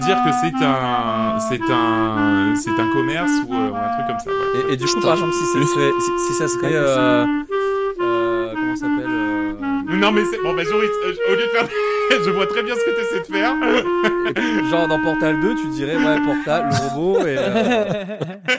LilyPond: \new Staff \with { instrumentName = "clarinet" } { \time 4/4 \tempo 4 = 113 b4 c'8 b8 a4 e'4 | d'4 e'4 d'8 c'8 ais4 | g'4 f'2.~ | f'4 d'4 g'4 f'4 |
dis'8 d'8 dis'4 cis'8 dis'8 f'8 fis'8 | gis'4 ais'4 gis'2 | ais'4 dis'4 f'4 dis'4~ | dis'2 d'4 ais4 | }